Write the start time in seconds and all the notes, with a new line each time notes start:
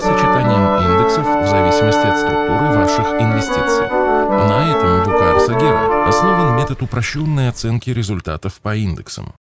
0.00 F#3 D4 A4 D5
0.41 G3 B4 E5
0.81 A3 C#4 A4
1.21 D3 D4 F#5
2.65 D4
2.87 E5
3.04 F#5
3.26 C#4
3.46 B3 C#4 C#5
3.65 A#3
3.88 B3 D4 F#4
4.05 A3
4.27 G3 B4 E5
4.47 G#3
4.64 C#4 A4
4.71 A3
5.07 A#3 D4 D5
5.30 G4
5.49 A3 E4 A4 C#5
5.87 D3 F4 D5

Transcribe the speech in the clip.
сочетанием индексов в зависимости от структуры ваших инвестиций. На этом в УК Арсагера основан метод упрощенной оценки результатов по индексам.